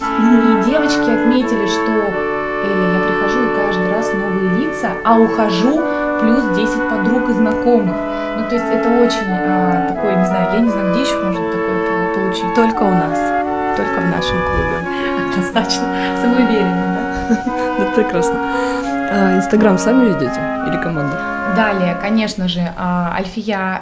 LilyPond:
<<
  \new Staff \with { instrumentName = "flute" } { \time 4/4 \tempo 4 = 86 a'4. b'8 cis''4 d''4~ | d''2.~ d''16 cis''8.~ | cis''16 d''4 b'2 e''8.~ | e''4~ e''16 fis''4 e''4 d''8.~ |
d''16 cis''4. a''8 fis''8 f''8 fis''8 gis''16~ | gis''2~ gis''16 fis''4.~ fis''16~ | fis''2. f''4 | dis''2 cis''2 | }
  \new Staff \with { instrumentName = "oboe" } { \time 4/4 e'4 fis'8 gis'8 a'2~ | a'1~ | a'16 fis'2. b'8.~ | b'16 a'2 gis'8 ais'8 b'8.~ |
b'16 a'4. cis''8 a'8 gis'8 a'8.~ | a'16 d''4 cis''4 ais'4.~ ais'16~ | ais'4 b'4 ais'4 gis'4 | ais'4 gis'8 fis'8 f'2 | }
  \new Staff \with { instrumentName = "clarinet" } { \time 4/4 cis'4 d'4 e'4 fis'4~ | fis'2.~ fis'16 e'8.~ | e'16 d'2.~ d'8.~ | d'16 cis'4 d'8 cis'8 b4 e'8.~ |
e'2~ e'16 fis'4.~ fis'16~ | fis'4~ fis'16 f'4 cis'4.~ cis'16~ | cis'4 dis'4 cis'2~ | cis'4 c'4 gis2 | }
  \new Staff \with { instrumentName = "bassoon" } { \time 4/4 a4 d4 a4 d4~ | d2.~ d16 a8.~ | a16 b2. gis8.~ | gis16 a4 d4 e8 fis8 gis8.~ |
gis16 a2 d'4. cis'16~ | cis'16 b4 cis'4 fis4.~ fis16~ | fis4 b4 ais8 b8 cis'4 | fis4 gis4 cis2 | }
>>